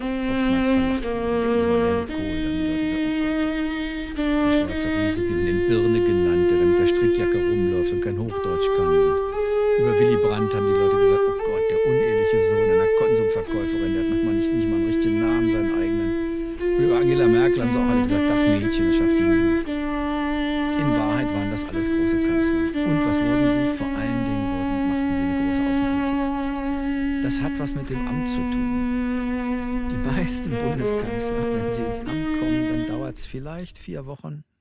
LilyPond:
\new Staff \with { instrumentName = "viola" } { \time 4/4 \tempo 4 = 58 c'4 ais4 dis'2 | d'8 dis'8 f'2. | g'4 gis'4 g'4 a'4~ | a'4 e'2. |
f'4 b8 d'8 e'4 d'4~ | d'4 e'4 d'4 cis'4~ | cis'2. b4~ | b4. ais16 gis16 ais4 dis'4 | }